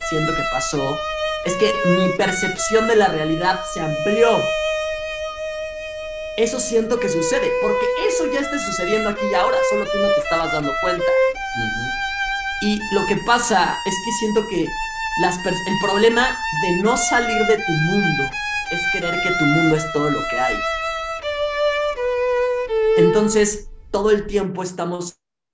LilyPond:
\new Staff \with { instrumentName = "violin" } { \time 4/4 \tempo 4 = 82 e''4 dis''4 cis''4 fis''8 e''8 | dis''1~ | dis''4. b'2 e''8~ | e''8 c''4 d''8 e''16 f''16 e''8 c''8 g''8~ |
g''4. a''8 ais''2 | a''4 ais''4 a''4 f''4 | g''4 gis''8 g''8 f''4 e''4~ | e''4 d''4 b'4 a'4 | }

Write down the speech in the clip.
siento que pasó es que mi percepción de la realidad se amplió. Eso siento que sucede, porque eso ya está sucediendo aquí y ahora, solo tú no te estabas dando cuenta. Y lo que pasa es que siento que el problema de no salir de tu mundo es creer que tu mundo es todo lo que hay. Entonces, todo el tiempo estamos